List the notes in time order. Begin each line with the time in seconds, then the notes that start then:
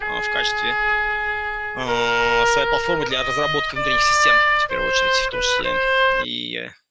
0.00 G#4
1.86 A#4
3.10 D#5
3.75 D5
4.69 C5
5.32 B4
5.63 C5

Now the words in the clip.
в качестве э, своей платформы для разработки внутренних систем, в первую очередь, в том числе и